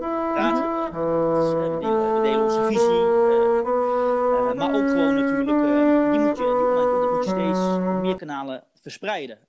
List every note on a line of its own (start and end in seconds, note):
0.00 0.91 E4
0.91 1.81 E3
1.81 2.72 A3
2.73 3.63 A#3
3.63 4.54 B3
4.55 5.45 C#4
5.45 6.36 D4
6.36 7.25 B3
7.25 8.16 F#3